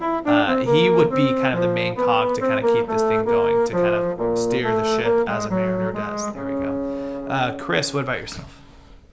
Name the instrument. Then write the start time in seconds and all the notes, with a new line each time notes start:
bassoon
0.00 E4
0.24 D4
0.46 C4
0.65 A#3
1.09 C4
1.52 F3
1.94 B3
2.40 C4
2.61 A#3
2.87 A3
3.24 A#3
3.71 F3
4.17 A#2
4.62 A3
5.03 A#3
5.27 G#3
5.49 F#3
5.92 G#3
6.33 C#3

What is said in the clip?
Uh, he would be kind of the main cog to kind of keep this thing going, to kind of steer the ship as a Mariner does. There we go. Uh, Chris, what about yourself?